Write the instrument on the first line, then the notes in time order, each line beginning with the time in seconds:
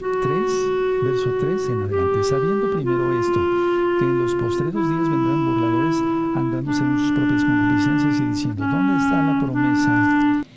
clarinet
0.00 F#4
1.88 G4
2.83 F4
4.72 E4
6.63 D4
8.56 C#4
9.51 D4